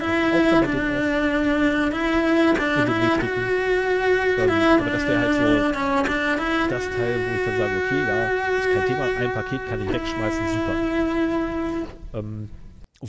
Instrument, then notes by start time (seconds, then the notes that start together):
cello
0.00 E4
0.65 D4
1.91 E4
2.58 D4
2.87 E4
3.21 F#4
4.48 E4
4.79 D4
5.74 C#4
6.07 D4
6.37 E4
6.69 F#4
9.92 E4